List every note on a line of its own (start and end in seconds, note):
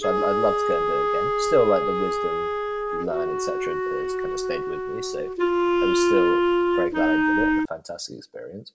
0.00 3.07 G#4
3.07 5.37 F#4
5.37 6.91 F4
6.91 7.65 D#4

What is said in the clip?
So I'd, I'd love to go and do it again. Still like the wisdom you learn, etc., has kind of stayed with me. So I was still very glad I did it and a fantastic experience.